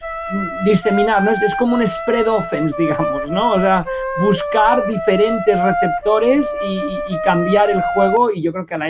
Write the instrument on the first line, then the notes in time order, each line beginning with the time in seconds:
flute
0.01 E5
0.82 F5
1.11 G5
1.65 E5
2.71 D5
3.27 E5
3.85 C5
4.36 D5
4.92 E5
5.45 F5
6.01 D5
7.10 D#5
7.64 F5